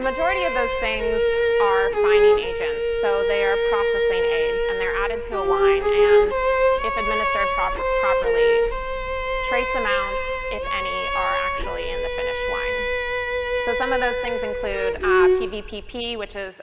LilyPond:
\new Staff \with { instrumentName = "viola" } { \time 4/4 \tempo 4 = 124 c''2 ais'2 | gis'4 ais'2.~ | ais'2. g'4 | gis'4 c''4 cis''2 |
c''4 ais'4 c''2~ | c''2 cis''2 | b'1~ | b'2~ b'8 ais'8 fis'4 | }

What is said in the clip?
majority of those things are fining agents, so they are processing aids, and they're added to a wine, and if administered properly, trace amounts, if any, are actually in the finished wine. So some of those things include uh, PVPP, which is